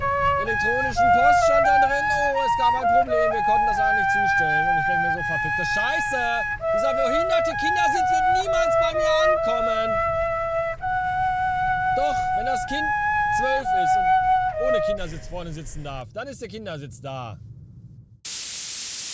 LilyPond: \new Staff \with { instrumentName = "flute" } { \time 4/4 \tempo 4 = 128 cis''4 gis''4 f''4 e''8 g''8 | gis''4 ais''4 f''8 dis''8 gis''4 | g''2. gis''4~ | gis''2 e''2 |
gis''4 fis''4 e''4 dis''4 | e''2. fis''4~ | fis''2. gis''4~ | gis''4 fis''2 dis''4 | }